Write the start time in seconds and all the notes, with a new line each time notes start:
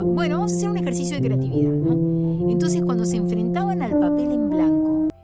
0.00 F3
1.18 C3
1.52 D3
1.81 E3
2.38 F3
3.90 D4
4.50 D#4